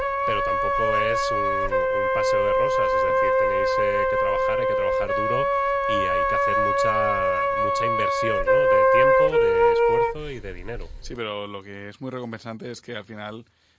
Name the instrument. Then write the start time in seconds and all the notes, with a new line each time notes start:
flute
0.00 C#5
1.70 C5
5.07 C#5
8.45 C5
9.31 A#4